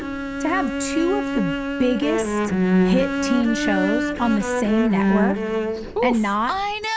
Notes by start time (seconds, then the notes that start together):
0.00 C#4
2.02 A3
2.25 G#3
2.50 F#3
2.99 C#4
3.44 D4
4.18 C#4
4.40 B3
4.66 A3
4.90 G3
5.35 A3